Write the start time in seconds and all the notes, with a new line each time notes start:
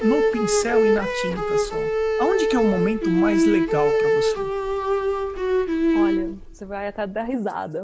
0.00 A4
0.33 G#4
0.69 A4
1.00 B4
1.36 G#4
1.70 A4
3.01 E4
3.68 A4
4.34 G4
5.36 F#4
5.67 E4